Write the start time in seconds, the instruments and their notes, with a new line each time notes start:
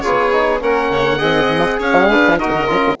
0.00 bassoon B3, trombone F4, violin G#4, oboe C#5
0.32 trombone D#4
0.59 bassoon A#3, trombone C#4, violin A#4, oboe F#5
0.92 violin C#5
1.17 bassoon C4, trombone G#4, violin D#5
1.79 bassoon C#4, violin C#5, oboe F5
2.09 bassoon D4, violin B4
2.38 bassoon D#4, trombone F#4, violin A#4, oboe D#5
2.67 bassoon C#4, trombone F4